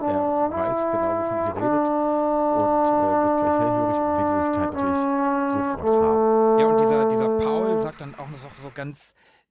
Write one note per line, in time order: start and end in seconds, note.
0.00 0.50 D4
0.50 1.56 E4
1.59 4.73 D4
4.73 5.78 C#4
5.78 7.89 A3